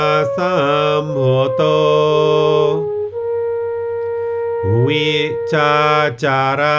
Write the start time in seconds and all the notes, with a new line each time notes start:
0.00 C#5
1.05 C5
2.08 G#4
3.12 A#4